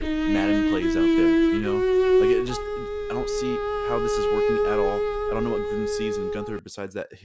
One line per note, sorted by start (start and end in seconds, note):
0.02 0.81 D#4
0.81 1.63 E4
1.63 2.45 F#4
2.48 6.59 G#4